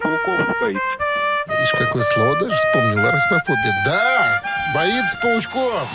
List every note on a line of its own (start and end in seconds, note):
0.00 0.73 A#4
0.74 0.98 C5
0.99 1.48 D5
1.48 1.97 D#5
1.98 2.47 D5
2.48 2.95 D#5
2.95 3.44 F5
3.46 3.92 G5
3.92 4.41 F5
4.42 5.16 G5
5.19 5.40 F5